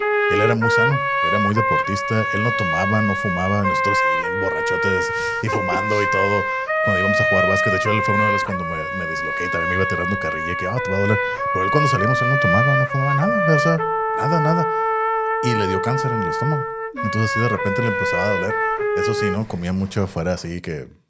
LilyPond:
\new Staff \with { instrumentName = "trumpet" } { \time 4/4 \tempo 4 = 99 gis'4 ais'8 cis''4 c''8 cis''4~ | cis''2 c''4 ais'4~ | ais'4 c''2 dis''4~ | dis''4 c''4 cis''2~ |
cis''4.~ cis''16 b'4 cis''4 d''16~ | d''4~ d''16 cis''8 d''4 a'4~ a'16~ | a'1 | cis''4 b'4. a'8 gis'4 | }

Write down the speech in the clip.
Él era muy sano, era muy deportista, él no tomaba, no fumaba, y nosotros sí, bien borrachotes y fumando y todo. Cuando íbamos a jugar básquet, de hecho él fue uno de los cuando me, me disloqué y también me iba tirando carrilla, que ah, te va a doler. Pero él cuando salimos, él no tomaba, no fumaba nada, o sea, nada, nada. Y le dio cáncer en el estómago. Entonces así de repente le empezaba a doler. Eso sí, ¿no? Comía mucho afuera así que